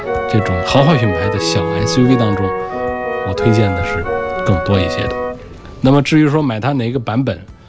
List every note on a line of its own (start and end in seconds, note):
0.00 0.72 A#3
0.00 1.04 F#4
0.00 1.00 C#5
0.00 0.38 F#5
0.38 0.69 E5
0.69 1.37 B3
0.69 1.35 D#5
1.02 1.20 G#4
1.02 2.02 B4
1.21 1.37 A4
1.35 2.04 E3
1.35 2.03 G#4
1.35 2.69 C#5
2.02 2.71 F#3
2.02 3.34 F#4
2.02 2.69 A#4
2.69 3.04 B3
2.69 4.03 B4
2.69 3.36 D#5
3.04 3.36 A#3
3.34 4.02 G#3
3.34 4.01 G#4
3.34 4.04 F5
4.03 4.34 A#3
4.03 5.36 F#4
4.03 5.03 C#5
4.03 4.71 F#5
4.34 4.67 F#3
4.71 5.39 B3
4.71 5.37 D#5
5.03 5.36 B4